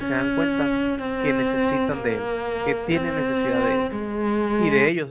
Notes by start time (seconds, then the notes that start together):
0.00 C#4
0.99 C4
1.92 A#3
2.93 C4
3.91 G#3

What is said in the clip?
se dan cuenta que necesitan de Él, que tienen necesidad de Él. Y de ellos